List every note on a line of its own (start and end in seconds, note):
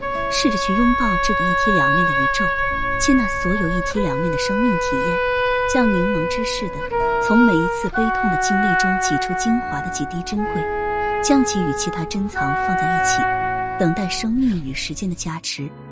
0.00 3.93 C#5
3.95 6.90 B4
6.90 7.89 A#4
7.92 10.35 F#4
10.35 12.32 G#4
12.32 14.29 F#4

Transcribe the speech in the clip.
试着去拥抱这个一体两面的宇宙，接纳所有一体两面的生命体验，像柠檬汁似的，从每一次悲痛的经历中挤出精华的几滴珍贵，将其与其他珍藏放在一起，等待生命与时间的加持，